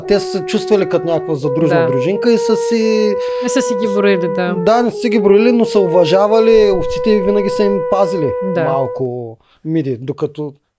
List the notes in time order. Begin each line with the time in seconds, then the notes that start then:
0.01 F#4
1.41 B4
2.11 A#4
2.80 B4
4.53 A4
4.90 G#4
5.59 A#4
6.27 B4